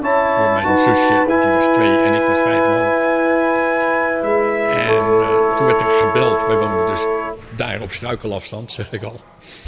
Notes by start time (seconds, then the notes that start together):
0.00 C#4 E4 C#5 A5
0.64 D#4 F#4 B4
1.25 E4 G#5
4.22 G#3 E5
4.86 A3 A4 C#5